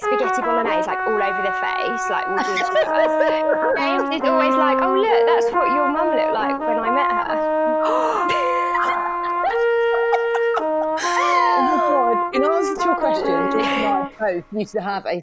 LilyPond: \new Staff \with { instrumentName = "trombone" } { \time 4/4 \tempo 4 = 136 gis'8 fis'8 e'8 dis'8 fis'2~ | fis'2~ fis'8 dis'4.~ | dis'8 cis'4 c'2 ais8~ | ais8 f'4 dis'4 cis'8 dis'8 f'8~ |
f'8 dis'2 f'4.~ | f'4. ais'2~ ais'8 | dis'4 f'2. | g'4 f'8 dis'8 cis'2 | }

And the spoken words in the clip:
spaghetti bolognese like all over their face, like well does. James is always like, "Oh look, that's what your mum looked like when I met her." Oh my god! In answer to your question, George and I both used to have a